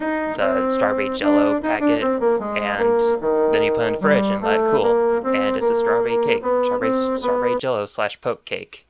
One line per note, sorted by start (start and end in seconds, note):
0.00 0.37 D#4
0.39 1.19 C4
1.21 1.61 D4
1.62 1.79 D#4
1.79 1.99 D4
2.01 2.20 C4
2.20 2.39 A#3
2.39 2.77 G#3
2.77 3.17 A#3
3.21 4.00 D#3
4.00 4.40 G3
4.40 4.80 A3
4.82 5.22 A#3
5.23 5.60 C4
5.60 6.40 A#3
6.41 6.79 B3
6.79 7.19 C4
7.21 7.59 B3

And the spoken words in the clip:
the strawberry jello packet, and then you put in the fridge and let it cool. And it's a strawberry cake, strawberry strawberry jello slash poke cake.